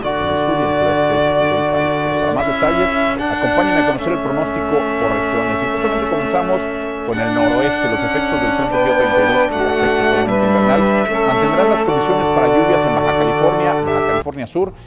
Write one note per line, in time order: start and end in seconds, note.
0.00 2.39 D3
0.00 2.37 F#4
0.00 8.68 A4
0.00 2.38 D5
2.37 3.19 C#4
2.37 3.16 E4
2.37 3.17 E5
3.17 3.96 D4
3.17 3.97 F#5
3.96 7.12 A3
3.96 7.12 C#4
3.96 7.12 E5
7.12 7.90 D4
7.12 11.08 D4
7.12 8.69 F#5
7.90 8.69 C#4
8.70 9.49 B3
8.70 9.49 B4
8.70 9.50 G5
9.49 10.25 A3
9.49 10.28 F#4
9.49 10.27 F#5
10.25 11.04 G3
10.25 11.07 B4
10.25 11.85 E5
11.07 11.86 A3
11.07 11.86 C#4
11.07 14.22 A4
11.86 14.22 D3
11.86 13.83 F#4
11.86 13.85 D5
13.85 14.22 G4
13.85 14.22 E5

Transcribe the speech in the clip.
en el sur y en sureste del país. Pero para más detalles, acompáñeme a conocer el pronóstico por regiones. Y justamente comenzamos con el noroeste. Los efectos del Frente Frío 32 y la sexta tormenta invernal mantendrán las condiciones para lluvias en Baja California, Baja California Sur.